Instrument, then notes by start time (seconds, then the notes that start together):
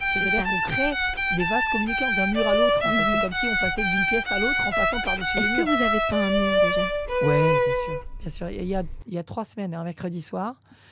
violin
0.00 G5
0.44 A5
0.69 G5
0.91 F#5
1.16 G5
1.39 A5
1.86 G5
2.34 D5
2.80 E5
3.31 F#5
3.77 G5
4.25 F#5
4.72 E5
4.93 F#5
5.06 G5
5.20 F#5
5.65 E5
6.11 D5
7.08 B4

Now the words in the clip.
C'est-à-dire qu'on crée des vases communicants d'un mur à l'autre. En fait, c'est mhm. comme si on passait d'une pièce à l'autre en passant par-dessus. Est-ce que vous avez peint un mur déjà? Ouais, bien sûr, bien sûr. Il y a, il y a trois semaines, un mercredi soir,